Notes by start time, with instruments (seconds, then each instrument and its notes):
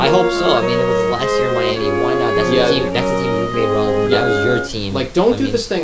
0.00 bassoon A#3, horn F4, violin C#5, oboe F5
0.33 bassoon G#3
0.59 bassoon F#3, horn A#4, oboe D#5
1.17 bassoon G#3, horn G#4, violin C5
1.47 horn F#4
1.74 bassoon C#3, horn F4, violin G#4, oboe C#5
2.34 bassoon F3, horn C#4
2.91 bassoon F#3, violin A#4, oboe D#5
3.50 bassoon G#3, horn C4, violin G#4
4.08 bassoon C#3, horn G#3, oboe F5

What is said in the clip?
I hope so. I mean, it was his last year in Miami. Why not? That's Yeah, the team. the- That's the team you made relevant. Yeah. That was your team. Like, don't I do mean, this thing.